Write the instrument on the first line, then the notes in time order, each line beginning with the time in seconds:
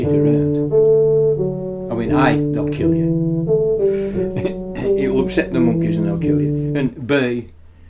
tuba
0.03 D3
0.70 A3
1.37 F#3
2.08 D3
2.79 E3
3.46 A3
3.78 G3
4.14 F#3
4.83 G3
5.17 F#3
5.52 E3
6.20 D3